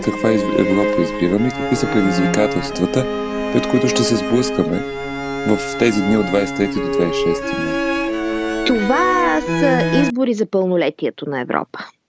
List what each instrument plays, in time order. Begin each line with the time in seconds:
0.00 cello G#3, viola D#4, violin C5
1.36 cello C#3, viola C#4, violin G#4 F5
1.70 cello D#3
2.03 cello F3
2.36 cello C#3
2.69 cello G#3, viola C4, violin D#5
4.71 cello C#3, viola C#4, violin F5
6.73 violin G#4 C#5
7.41 cello C#4, viola E4, violin G#5
8.07 cello A3, violin F#5
8.77 cello B3, viola D#4, violin B4
9.46 cello E3, viola E4, violin G#5
9.79 viola D#4